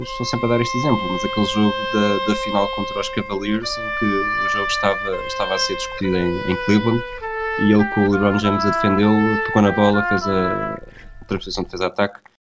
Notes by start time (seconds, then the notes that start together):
0.00 C5
3.62 D5
5.11 C5
6.03 B4
7.21 A4
7.78 G4
8.11 F4
8.42 E4
9.01 A4
9.64 G4
9.92 F4
10.20 E4